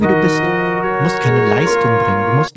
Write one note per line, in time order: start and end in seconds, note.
0.00 0.41 D#3
0.00 1.65 F#4
0.00 2.48 A#4
0.00 0.82 D#5
0.41 0.81 F3
0.81 1.23 F#3
0.81 2.48 C#5
1.24 1.65 G#3
1.65 2.48 A#3
1.65 2.48 F4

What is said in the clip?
wie du bist. Du musst keine Leistung bringen. Du musst